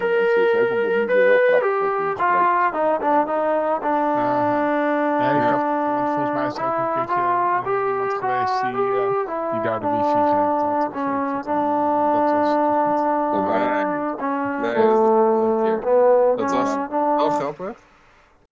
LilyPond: \new Staff \with { instrumentName = "trombone" } { \time 4/4 \tempo 4 = 110 ais'2 b'4 g'4 | f'4 dis'8 d'8 dis'4 d'4~ | d'1 | e'4 f'4 g'4 fis'4 |
g'4 e'4 d'2 | cis'4 d'2.~ | d'2 cis'4 a4~ | a4 b4 cis'4 d'4 | }